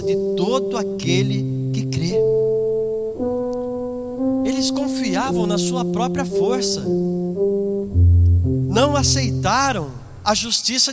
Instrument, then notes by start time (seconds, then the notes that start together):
tuba
0.00 G3
1.03 C3
2.09 A3
3.18 B3
4.18 C4
5.27 F3
6.30 G3
6.83 F3
7.34 G3
7.92 F2
8.43 C3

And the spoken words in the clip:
de todo aquele que crê. Eles confiavam na sua própria força, não aceitaram a justiça